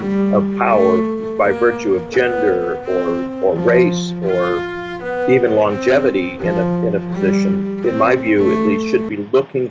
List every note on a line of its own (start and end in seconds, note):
0.00 0.71 G3
0.71 1.42 A3
1.42 2.14 A#3
2.16 2.85 B3
2.85 3.56 C4
3.56 4.28 F3
4.29 4.99 F4
4.99 5.69 B3
5.69 6.40 C4
6.42 7.14 F3
7.15 7.84 G3
7.84 8.38 C4
8.39 9.09 A3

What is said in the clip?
of power by virtue of gender or or race or even longevity in a in a position, in my view at least, should be looking